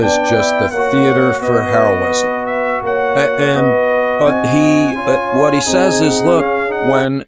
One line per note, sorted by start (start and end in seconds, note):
0.00 0.71 B3
0.00 0.35 D4
0.00 0.71 D5
0.00 0.71 G5
0.38 0.73 E4
0.71 1.40 A#3
0.71 1.42 C#5
0.71 1.41 F#5
0.77 4.95 F#4
1.40 2.81 B3
1.40 2.84 B4
1.40 2.46 D#5
2.46 2.81 E5
2.82 3.52 A#3
2.82 3.55 C#5
2.82 3.55 F#5
3.53 4.24 B3
3.53 4.23 B4
3.53 4.25 D#5
4.23 4.95 C4
4.23 4.93 D#5
4.23 6.02 G#5
4.95 5.66 C#4
4.95 5.65 F4
4.95 5.64 C#5
5.64 6.37 C4
5.64 6.35 D#4
5.64 7.05 G#4
6.02 6.37 F#5
6.35 6.68 C#4
6.35 7.05 C#4
6.35 6.71 F5
6.68 7.03 D#4
6.68 7.05 F#5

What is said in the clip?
is just the theater for heroism. And uh, he, uh, what he says is, look, when